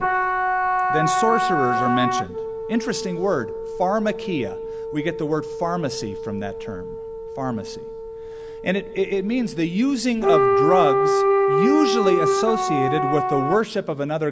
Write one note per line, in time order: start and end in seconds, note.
0.00 2.26 F#4
2.26 10.18 A4
10.21 12.45 G4
12.45 13.58 F#4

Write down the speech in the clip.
Then sorcerers are mentioned. Interesting word, pharmakia. We get the word pharmacy from that term, pharmacy. And it, it means the using of drugs usually associated with the worship of another